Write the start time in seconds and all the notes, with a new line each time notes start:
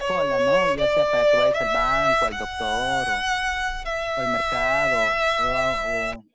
0.00 C#5
0.78 D5
1.53 E5
2.31 F#5
3.85 E5